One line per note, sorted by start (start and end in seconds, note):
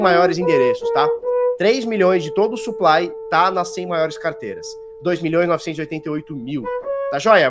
0.00 0.38 F#4
0.40 0.80 B4
0.81 1.21 A#4
1.22 1.59 B4
1.59 6.62 A4
6.62 6.82 B4
6.83 7.23 C#5